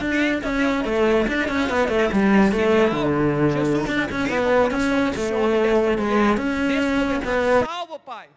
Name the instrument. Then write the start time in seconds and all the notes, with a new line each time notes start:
cello
0.00 D4
0.43 C#4
0.84 A3
1.27 D4
1.48 C#4
1.69 B3
1.88 A3
2.12 G3
2.52 A3
2.91 D3
3.86 D4
4.11 C#4
4.29 B3
4.71 C#4
5.16 A3
5.98 G#3
6.37 C#4
7.24 B3